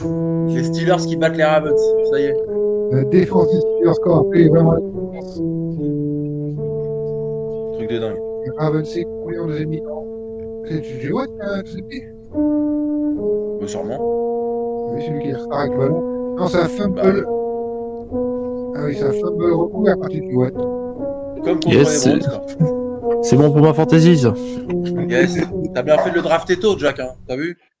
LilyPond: \new Staff \with { instrumentName = "tuba" } { \time 4/4 \tempo 4 = 73 e2 a4 gis4 | a4 g4 fis8 e8 d4 | a1~ | a2. d'4 |
gis4 ais2 b4~ | b4 ais4 b4 gis4 | fis4 b8 cis'8 dis'8 b8 cis'8 b8 | ais4 b4 f4 fis4 | }